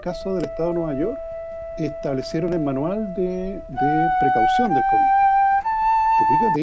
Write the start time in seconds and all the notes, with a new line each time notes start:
0.00 E5
3.74 F#5
4.68 G5
5.63 A5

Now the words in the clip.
caso del Estado de Nueva York, establecieron el manual de, de precaución del COVID. ¿Te pica? De